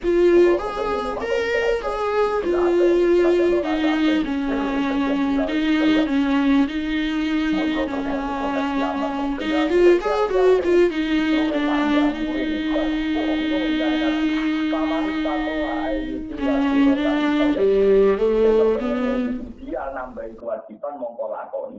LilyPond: \new Staff \with { instrumentName = "viola" } { \time 4/4 \tempo 4 = 99 f'4 gis'4 ais'4 gis'4 | f'2 dis'4 cis'4~ | cis'4 dis'4 cis'4 dis'4~ | dis'4 cis'2~ cis'8 dis'8 |
f'8 gis'8 fis'8 f'8 dis'4 d'4 | dis'1~ | dis'2. cis'4 | d'4 g4 a4 b4 | }